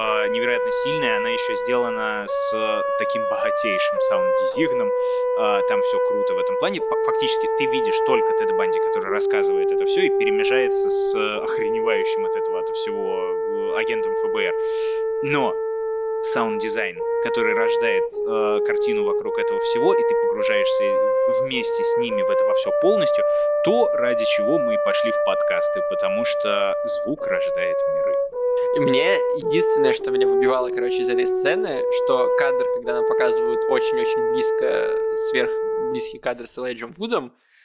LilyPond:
\new Staff \with { instrumentName = "horn" } { \time 4/4 \tempo 4 = 53 b'2 cis''4 d''8 c''8 | b'2 a'2 | g'2 a'2~ | a'2. ais'4 |
gis'4 ais'4 c''4 ais'8 c''8 | d''1 | cis''4 b'4 a'8 g'8 fis'4 | b'4 a'2. | }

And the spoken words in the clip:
э, невероятно сильная. Она еще сделана с таким богатейшим саунд-дизайном. Э, там все круто в этом плане. Фактически ты видишь только Теда Банди, который рассказывает это все и перемежается с охреневающим от этого от всего э, агентом ФБР. Но саунд-дизайн, который рождает э, картину вокруг этого всего, и ты погружаешься вместе с ними в это во все полностью, то ради чего мы и пошли в подкасты, потому что звук рождает миры. И мне единственное, что меня выбивало, короче, из этой сцены, что кадр, когда нам показывают очень-очень близко, сверхблизкий кадр с Элайджем Вудом,